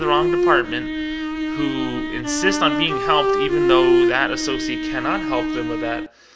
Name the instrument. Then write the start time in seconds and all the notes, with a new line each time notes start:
viola
0.00 F4
0.64 D#4
2.23 D4
2.88 G4
3.48 F4
4.15 D#4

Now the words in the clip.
the wrong department, who insist on being helped even though that associate cannot help them with that.